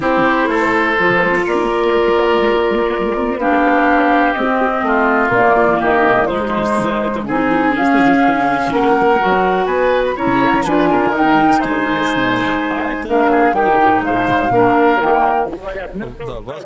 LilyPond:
<<
  \new Staff \with { instrumentName = "flute" } { \time 4/4 \tempo 4 = 124 c''2. d''4~ | d''2. f''4~ | f''4 dis''2 d''4 | dis''4 c''2 gis''4 |
f''2 fis''2 | gis''8. b''16 ais''4 gis''4 g''4 | gis''2. f''4 | g''4 f''2 g''4 | }
  \new Staff \with { instrumentName = "oboe" } { \time 4/4 g'4 a'2 ais'4~ | ais'2. g'4~ | g'2 f'2 | g'4 dis'2 gis'4~ |
gis'2 ais'2 | b'4 cis''4 b'8 ais'4. | c''2. ais'8 gis'8 | g'4 c''4 ais'2 | }
  \new Staff \with { instrumentName = "clarinet" } { \time 4/4 e'2 f'2~ | f'2. d'4~ | d'4 c'2 ais4~ | ais4 gis2 dis'4 |
cis'2. fis'4~ | fis'4 e'4 f'4 dis'4~ | dis'2. d'4 | dis'2 d'4 ais4 | }
  \new Staff \with { instrumentName = "bassoon" } { \time 4/4 c'4 a4 f4 ais4~ | ais2. b4~ | b4 c'4 a4 ais4 | dis4 gis2 c'4 |
cis'2 ais4 fis4 | b4 cis'4 d'4 dis'4 | gis2. ais4 | dis4 gis4 ais4 dis4 | }
>>